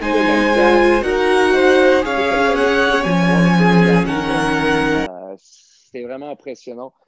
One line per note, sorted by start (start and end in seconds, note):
0.00 1.02 G#3
0.00 0.52 D#4
0.00 1.04 C5
0.00 1.02 G#5
0.54 1.00 F4
1.00 2.03 D#4
1.00 2.01 F#4
1.00 1.54 A#4
1.00 2.04 F#5
1.54 2.05 C5
2.01 3.04 C#4
2.01 3.03 G#4
2.01 3.57 C#5
2.01 2.55 F5
2.55 3.03 F#5
3.03 4.06 F3
3.03 5.06 C#4
3.03 4.05 G#5
3.57 4.08 G#4
4.06 5.06 D#3
4.06 5.06 A#4
4.06 5.06 F#5